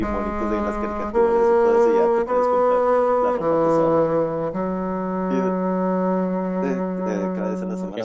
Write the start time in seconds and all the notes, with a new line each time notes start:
0.01 G#3
1.12 A#3
2.26 B3
3.39 E3
4.52 F#3